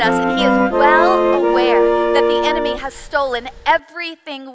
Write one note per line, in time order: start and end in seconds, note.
0.00 0.36 F3
0.00 0.70 C4
0.00 0.34 A4
0.00 0.70 F5
0.36 0.70 G3
0.36 0.70 B4
0.70 1.39 A3
0.70 2.76 F4
0.70 1.39 C5
0.70 1.39 D#5
1.39 2.77 A#3
1.39 2.78 A#4
1.39 2.79 D5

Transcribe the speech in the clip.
us and he is well aware that the enemy has stolen everything